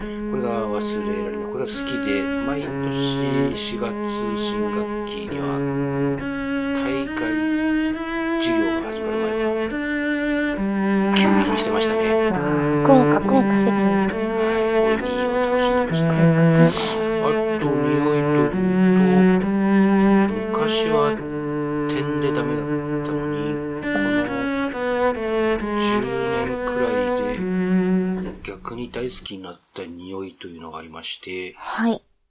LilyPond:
\new Staff \with { instrumentName = "cello" } { \time 4/4 \tempo 4 = 68 gis2 cis'4 cis4 | gis2 cis4 cis'4 | dis'4 e'4 a4 d'4 | g4 a4 d4 g4 |
a4 b4 e4 a4 | d4 fis4 g4 a4 | d2. d'8 cis'8 | b8 a8 gis8 ais8 b4 fis4 | }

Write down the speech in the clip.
これが忘れられない。これが好きで、毎年4月新学期には、大概、授業が始まる前は、吸引してましたね。わあ、くんかくんかしてたんですね。はい。おいにを楽しんでましたくんね。かくんか。あと、匂いというと、昔は点でダメだったのに、この 10年くらいで 逆に大好きになった匂いというのがありまして、はい。